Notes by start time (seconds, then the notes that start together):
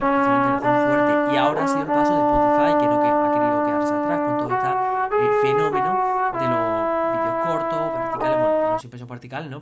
0.01 C#4
0.62 D4
1.58 C#4
1.86 D4
4.49 F#4
5.11 G#4
5.72 F#4
6.33 E4
8.20 D#4